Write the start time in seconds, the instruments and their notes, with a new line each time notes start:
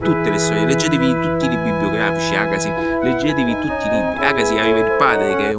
0.00 tuba E3, trombone E4, horn G#4, trumpet B4
0.91 horn B4
1.40 trumpet G#5
2.76 tuba E4
3.00 trumpet F#5
3.26 trumpet G#5
3.48 tuba D#4
3.68 tuba C#4, trombone D#4, horn D#5
3.91 tuba C4
4.17 tuba C#4, trombone E4, horn G#4
4.36 tuba B3
4.61 tuba A3, horn C#5
4.87 horn C5
5.07 trombone D#4, horn C#5, trumpet F#5
5.29 trombone C#4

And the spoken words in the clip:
tutte le storie. Leggetevi tutti i libri biografici, Agassi, leggetevi tutti i libri. Agassi aveva il padre che era